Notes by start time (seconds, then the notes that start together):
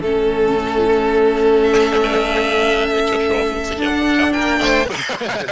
0.00 A3 C#4 A4
1.63 E5
3.77 D4 F#5
4.32 A#3 A#4 G5
4.59 A3 C5